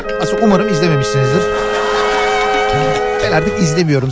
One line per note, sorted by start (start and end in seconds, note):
0.00 3.81 G#3
0.00 3.80 G#4
0.00 2.98 C5
0.00 3.81 D#5
2.98 3.81 B4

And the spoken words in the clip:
Aslında umarım izlememişsinizdir. Ben artık izlemiyorum.